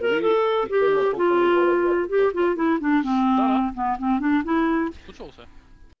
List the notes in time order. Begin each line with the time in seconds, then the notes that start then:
0.00 A#4
0.21 A4
0.69 G4
1.15 F4
2.08 G4
2.33 F4
2.55 E4
2.80 D4
3.03 C4
3.74 B3
3.98 C4
4.19 D4
4.44 E4